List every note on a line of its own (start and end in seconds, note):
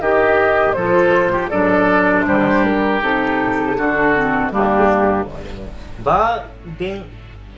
0.00 0.75 D#3
0.00 0.75 G4
0.00 0.77 G4
0.00 0.72 D#5
0.72 1.51 F3
0.72 1.50 F4
0.72 1.32 A4
0.72 1.47 C5
1.32 1.50 G4
1.48 2.26 F#3
1.48 3.00 D4
1.48 2.25 A4
1.48 2.23 D5
2.26 3.01 G3
2.26 3.77 G4
2.26 2.64 C5
2.64 3.02 A#4
3.01 3.76 C3
3.01 3.76 D#4
3.01 4.52 A4
3.77 4.51 D3
3.77 4.14 D4
3.77 4.52 F#4
4.14 4.51 C4
4.51 5.26 G3
4.51 5.26 A#3
4.51 5.27 D4
4.51 5.28 G4